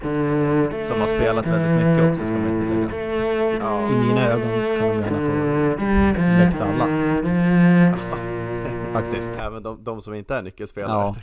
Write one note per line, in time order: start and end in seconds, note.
0.03 0.71 D3
0.71 1.43 A3
1.45 2.17 E3
2.17 2.89 A2
2.90 3.60 A3
3.60 4.30 G#3
4.30 5.02 A3
5.08 5.78 D3
5.78 6.14 G3
6.16 6.52 F3
6.52 7.23 D#3
7.23 7.94 F3
7.94 9.39 A#2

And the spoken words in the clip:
Ehm, Som har spelat väldigt mycket också ska man ju tillägga. ja. I mina ögon kan de gärna få läkta alla, Ja, faktiskt. även de, de som inte är nyckelspelare.